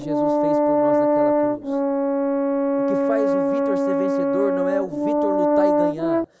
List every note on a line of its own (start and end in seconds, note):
0.00 1.61 D4
1.61 4.88 C#4
4.90 5.97 D4
5.97 6.24 E4